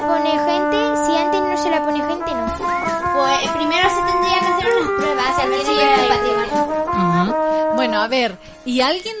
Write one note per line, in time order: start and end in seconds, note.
0.00 2.19 D4
2.19 2.60 E4
2.61 2.82 F4
2.82 3.01 E4
3.01 3.42 F4
3.43 3.82 E4
3.82 4.63 F4
4.63 4.83 A#4
4.84 5.25 G4
5.26 5.43 F4
5.43 5.64 G4
5.66 6.47 G#4
6.49 6.68 D4
6.68 6.86 D#4
6.86 7.27 F4
7.28 8.10 D#4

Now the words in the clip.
pone gente, si antes no se la pone gente, no. Pues primero se tendría que hacer unas pruebas a ver si es compatible. Ujú. Bueno, a ver, ¿y alguien